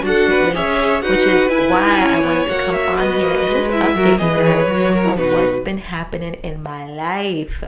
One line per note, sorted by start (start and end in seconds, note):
0.00 0.51 D4
0.00 0.49 F#4
0.00 0.54 F#5
0.07 0.29 A4
0.29 0.54 B4
0.54 1.02 C#4
0.54 1.02 G#4
0.54 1.03 C#5
0.54 1.01 E5
1.01 1.48 D#4
1.01 1.50 F#4
1.01 1.98 B4
1.01 1.49 F#5
1.48 1.73 E4
1.48 2.48 E4
1.48 2.47 G#5
1.76 1.98 D#4
1.98 2.21 C#4
1.98 2.96 C#5
2.21 2.46 B3
2.48 2.97 A#3
2.48 3.71 F#4
2.48 2.72 F#5
2.72 2.97 E5
2.97 3.20 B3
2.97 3.94 B4
2.97 3.70 D#5
3.20 3.45 A#3
3.48 3.94 G#3
3.70 3.97 E4
3.70 4.18 E5
3.94 4.18 F#3
3.94 4.18 F#4
3.94 4.20 A#4
4.18 4.66 E3
4.18 4.67 G#4
4.18 4.92 B4
4.18 4.42 D#5
4.44 5.16 C#5
4.66 5.15 F#3
4.66 5.04 F#4
4.92 5.16 A#4
5.04 5.16 E4
5.15 5.64 B2
5.15 5.65 D#4
5.15 5.65 F#4
5.15 5.65 B4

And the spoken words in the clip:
recently, which is why I wanted to come on here and just update you guys on what's been happening in my life.